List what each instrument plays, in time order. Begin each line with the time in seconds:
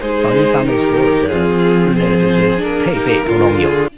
0.00 cello G#3, viola D#4, violin G#4 C5
0.63 cello D#3, violin G4 A#4
1.27 cello F3, viola C4, violin F4 G#4
1.93 violin G#4 C5
2.57 cello A#3, viola D4, violin A#4
2.92 viola D#4, violin G4
3.25 cello D3, viola F4, violin F4
3.60 violin G#4